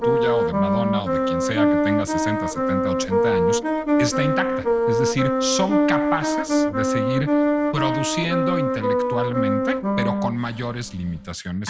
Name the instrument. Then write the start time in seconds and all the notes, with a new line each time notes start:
bassoon
0.00 A#3
0.51 G3
1.05 C4
1.53 D4
2.07 D#4
2.54 C4
3.10 A#3
3.62 D#4
3.85 D4
4.10 C4
4.63 A#3
5.16 C4
5.68 D4
6.21 D#4
6.48 D4
6.72 C4
7.25 D4
7.75 D#4
8.29 C4
8.80 B3
9.31 C4
9.82 G3